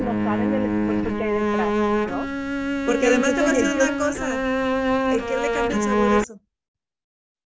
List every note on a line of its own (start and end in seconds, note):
0.00 1.03 G#2
1.08 2.08 G#3
2.08 4.15 C#4
4.17 5.19 C4
5.19 5.70 A#3
5.72 6.24 G#3